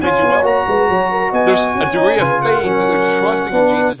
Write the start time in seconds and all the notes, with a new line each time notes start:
0.00 C#4 F4 C#5 G#5
0.22 B3
0.42 A#3 F#4 A#5
0.67 G#3 B4
0.88 F#3 C#5
1.10 A#4
1.29 B3 D#5 G#5
1.74 C#4 C#5
1.94 D#4
2.18 C#3 F4 B4
2.41 A#4 F#5
2.63 F#3 C#4
3.51 B3 D4 B4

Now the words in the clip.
made you well. There's a degree of faith that they're trusting in Jesus,